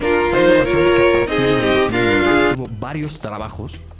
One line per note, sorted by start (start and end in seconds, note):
0.00 1.26 A#3
0.00 0.30 D4
0.00 0.64 F4
0.00 0.32 A#4
0.32 0.64 D#4
0.32 0.64 C5
0.64 1.26 F4
0.64 1.28 A#4
0.64 1.26 C#5
1.26 1.90 C4
1.26 1.89 D#4
1.26 1.61 G#4
1.26 1.90 D#5
1.61 1.91 G4
1.91 2.55 D4
1.91 2.55 F4
1.91 2.23 A#4
1.91 2.55 F5
2.24 2.55 G#4